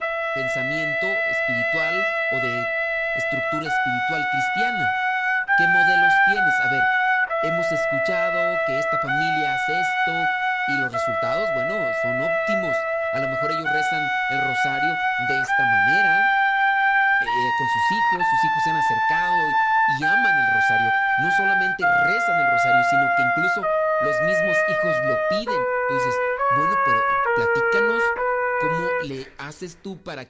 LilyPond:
\new Staff \with { instrumentName = "trumpet" } { \time 4/4 \tempo 4 = 66 e''1 | fis''2 g''4 fis''4 | e''2 fis''2 | e''2. fis''4~ |
fis''4 g''2 ais''4 | a''2 g''2 | f''2 dis''2 | b'4 cis''4 ais'4 b'4 | }